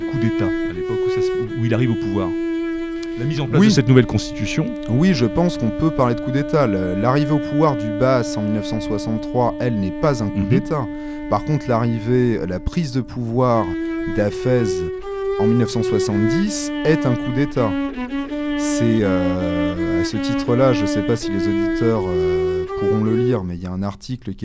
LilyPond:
\new Staff \with { instrumentName = "viola" } { \time 4/4 \tempo 4 = 82 e'4 fis'4 e'2~ | e'4 d'2.~ | d'1~ | d'1~ |
d'2~ d'8 e'4 fis'8~ | fis'8 g'4 fis'8 e'8 d'4. | cis'8 b16 cis'16 d'4 cis'8 d'8 e'8 cis'8 | d'4 e'4 fis'4 g'8 fis'8 | }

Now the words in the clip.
coup d'État à l'époque où, où il arrive au pouvoir? La mise en place de cette nouvelle constitution Oui, je pense qu'on peut parler de coup d'État. L'arrivée au pouvoir du BAS en 1963, elle n'est pas un coup mhm. d'État. Par contre, l'arrivée, la prise de pouvoir d'Afez en 1970 est un coup d'État. C'est euh, à ce titre-là, je ne sais pas si les auditeurs euh, pourront le lire, mais il y a un article qui